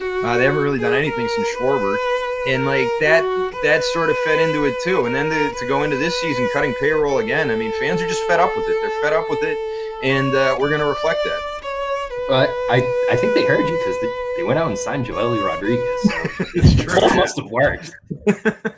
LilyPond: \new Staff \with { instrumentName = "violin" } { \time 4/4 \tempo 4 = 119 fis'4. gis'8 ais'4 b'4~ | b'4 ais'4 fis'4 b'4~ | b'2 ais'4 b'4~ | b'2 a'2~ |
a'1 | cis''4 d''2 cis''4 | b'1~ | b'2 cis''4 b'4 | }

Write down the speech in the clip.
Uh, they haven't really done anything since Schwarber, and like that, that sort of fed into it too. And then to, to go into this season cutting payroll again, I mean, fans are just fed up with it. They're fed up with it, and uh, we're going to reflect that. But I, I think they heard you because they, they went out and signed Joely Rodriguez. So it must have worked.